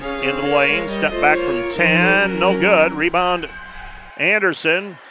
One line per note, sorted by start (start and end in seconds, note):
0.00 0.22 C#4
0.00 0.44 G#4
0.00 1.09 C#5
0.00 0.88 F5
0.23 0.45 C4
0.44 0.67 A#3
0.44 1.10 A#4
0.67 0.87 G#3
0.87 1.09 G3
0.87 1.32 D#5
1.09 1.32 A3
1.09 1.75 F4
1.09 1.53 C5
1.32 1.77 A#3
1.32 1.76 C#5
1.54 1.98 A#4
1.75 2.15 F3
1.75 2.18 D#4
1.75 2.21 C5
1.99 2.18 A4
2.15 3.02 F#3
2.15 3.06 C#4
2.15 3.06 A#4
2.22 3.10 A#4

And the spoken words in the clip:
into the lane, step back from 10, no good. Rebound, Anderson.